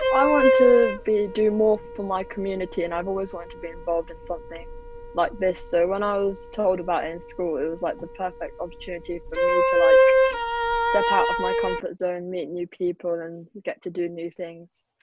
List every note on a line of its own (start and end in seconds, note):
0.00 0.97 C5
0.97 9.33 A#4
9.34 10.32 C5
10.32 11.80 A#4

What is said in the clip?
I want to be do more for my community, and I've always wanted to be involved in something like this. So when I was told about it in school, it was like the perfect opportunity for me to like step out of my comfort zone, meet new people, and get to do new things.